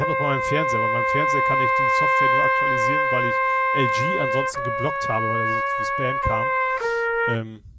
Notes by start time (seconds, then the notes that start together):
0.00 C5
4.54 C#5
6.22 C5
6.81 A#4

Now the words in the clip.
habe das bei meinem Fernseher. Bei meinem Fernseher kann ich die Software nur aktualisieren, weil ich LG ansonsten geblockt habe, weil da so wie Spam kam. Ähm,